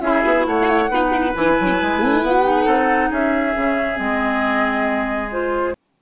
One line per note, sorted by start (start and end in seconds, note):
0.00 0.22 C#4
0.00 0.89 E4
0.00 0.47 G#4
0.00 0.44 E5
0.24 0.46 B3
0.46 0.89 A3
0.46 0.90 C#5
0.46 1.34 F#5
0.89 1.33 B3
0.89 1.33 D#4
0.89 2.65 B4
1.34 1.58 E3
1.34 2.42 E4
1.34 2.23 G#5
1.60 1.81 F#3
1.81 2.01 G#3
2.01 2.21 A3
2.21 2.66 B3
2.21 3.11 F#5
2.42 3.53 D#4
2.65 3.10 C4
2.65 3.09 A4
3.10 3.55 C#4
3.10 5.74 G#4
3.10 3.98 E5
3.56 3.99 C#3
3.56 3.95 C#4
3.95 5.74 G#3
3.95 5.27 C4
3.95 5.30 D#5
5.31 5.74 F4
5.31 5.74 C5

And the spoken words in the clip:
marido, de repente, ele disse: Um.